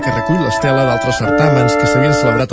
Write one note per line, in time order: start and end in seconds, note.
0.00 1.21 C#4
0.00 1.20 E4
0.00 1.22 E5
0.00 0.61 A5
0.62 1.22 G5
1.23 2.40 D4
1.23 2.40 A4
1.23 2.40 D5
1.23 2.40 F5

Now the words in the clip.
que recull l'estela d'altres certàmens que s'havien celebrat